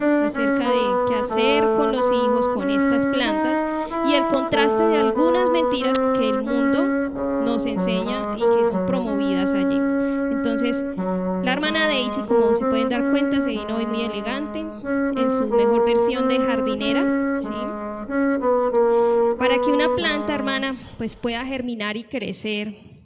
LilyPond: \new Staff \with { instrumentName = "bassoon" } { \time 4/4 \tempo 4 = 93 d'8 cis'8 b4 a4 b4 | cis'4 dis'4 e'4 a4 | b4 c'4 cis'4 cis4 | fis8 gis8 ais8 fis8 cis'2~ |
cis'4 fis4 gis4 ais8 c'8 | cis'4 gis2 cis'8 c'8 | ais4 c'4 cis'4 gis4 | cis'8 b8 ais4 b4 gis4 | }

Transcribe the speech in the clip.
acerca de qué hacer con los hijos, con estas plantas, y el contraste de algunas mentiras que el mundo nos enseña y que son promovidas allí. Entonces, la hermana Daisy, como se pueden dar cuenta, se vino hoy muy elegante, en su mejor versión de jardinera, ¿sí? Para que una planta, hermana, pues pueda germinar y crecer